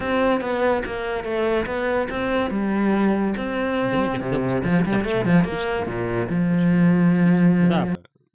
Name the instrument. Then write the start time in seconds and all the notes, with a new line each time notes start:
cello
0.00 C4
0.40 B3
0.85 A#3
1.23 A3
1.66 B3
2.09 C4
2.50 G3
3.36 C4
4.20 C3
4.63 F3
4.85 G3
5.04 A3
5.25 F3
5.44 A#3
5.86 A#2
6.29 F3